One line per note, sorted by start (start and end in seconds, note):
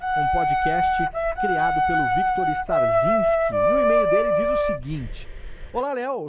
0.00 1.09 F#5
1.13 1.35 E5
1.35 2.65 F#5
2.67 3.51 E5
3.51 4.81 D5